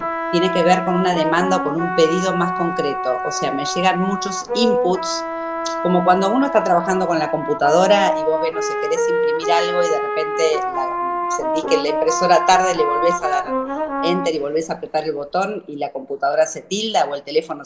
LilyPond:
\new Staff \with { instrumentName = "trombone" } { \time 4/4 \tempo 4 = 134 e'2~ e'8 dis'8 cis'4 | fis'1~ | fis'2 b4 e'4~ | e'1~ |
e'4 dis'2 gis'4 | ais'4 gis'2~ gis'8 fis'8 | f'4. dis'8 cis'8 dis'8 f'4 | fis'8 f'4 fis'8 c'8 cis'16 dis'16 cis'4 | }